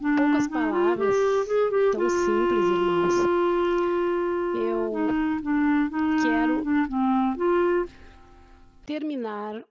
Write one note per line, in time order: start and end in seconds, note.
0.00 0.48 D4
0.48 0.71 D#4
0.71 0.96 F4
0.97 1.46 G4
1.46 1.70 G#4
1.70 1.95 G4
1.96 4.91 F4
4.91 5.40 D#4
5.41 5.89 D4
5.89 6.62 D#4
6.62 6.87 D4
6.87 7.36 C4
7.36 7.85 F4